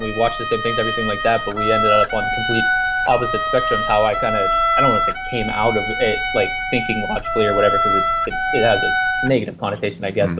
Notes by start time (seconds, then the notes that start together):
0.00 D#5
1.55 E5
2.08 F#5
3.10 D#5
4.11 E5
5.14 F#5
7.24 E5
8.30 F#5